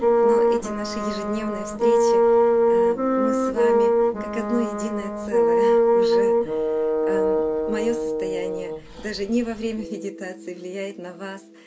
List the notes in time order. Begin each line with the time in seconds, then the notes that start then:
0.00 A#3
0.63 G#3
1.78 A#3
2.95 C4
3.55 A#3
4.13 G#3
5.30 A#3
6.44 D#3